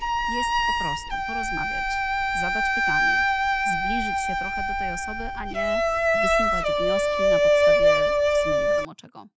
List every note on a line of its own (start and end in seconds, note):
0.00 1.10 A#5
1.10 5.54 G5
5.54 6.63 E5
6.63 8.85 D5